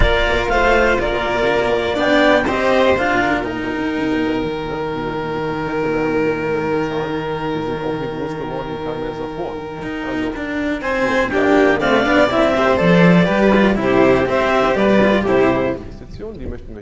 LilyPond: <<
  \new Staff \with { instrumentName = "clarinet" } { \time 4/4 \tempo 4 = 122 d''4 f''4 d''2 | g''4 dis''4 f''4 g''4~ | g''1~ | g''1~ |
g''1~ | g''2 gis''4 g''4 | f''4 e''4 d''2 | c''4 e''4 d''4 c''4 | }
  \new Staff \with { instrumentName = "violin" } { \time 4/4 ais'4 c''4 ais'2 | d''4 c''4. ais'4.~ | ais'1~ | ais'1~ |
ais'1~ | ais'2 c''4 g'4 | d''4. c''4. b'4 | g'4 c''4 b'4 g'4 | }
  \new Staff \with { instrumentName = "cello" } { \time 4/4 f'1 | d'4 g'4 f'4 dis'4~ | dis'1~ | dis'1~ |
dis'1~ | dis'2. d'4 | c'8 d'8 e'8 g'8 a'4 g'8 f'8 | e'4 g'4. f'8 e'4 | }
  \new Staff \with { instrumentName = "cello" } { \time 4/4 ais4 a4 ais2 | b4 c'4 d'4 dis'4~ | dis'4 dis2.~ | dis1~ |
dis1 | dis'4 d'4 c'4 ais4 | a8 b8 c'4 f4 g4 | c4 c'4 g4 c4 | }
>>